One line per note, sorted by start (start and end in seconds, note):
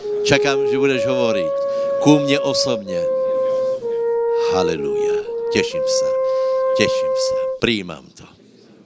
0.00 0.91 G#4
0.91 2.82 C#5
2.85 3.81 C5
3.81 4.75 A#4
4.75 5.23 G#4
5.24 5.70 A#4
5.70 7.60 C5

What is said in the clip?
Čakám, že budeš hovorit. Ku mně osobně. Haleluja. Těším se. Těším se. Přijímám to.